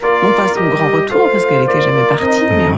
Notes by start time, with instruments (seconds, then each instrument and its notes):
0.00 tuba A#3, trombone F4, horn A#4, trumpet D5
0.54 tuba G3, trombone G4, trumpet D#5
1.09 tuba A3, trombone F4, horn C5, trumpet F5
1.66 tuba A#3, trumpet D5
1.93 horn A#4
2.18 tuba C4, trombone D#4, trumpet D#5
2.47 horn A4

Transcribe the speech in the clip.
non pas son grand retour parce qu'elle était jamais partie, mais en mhm.